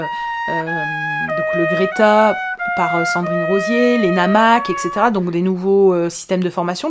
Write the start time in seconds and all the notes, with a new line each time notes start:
0.00 A#5
0.65 G#5
1.28 D#5
1.91 F#5
2.58 F5
3.22 D#5
4.48 C#5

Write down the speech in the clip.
donc le Greta par Sandrine Rosier, les NAMAC, etc. Donc des nouveaux systèmes de formation.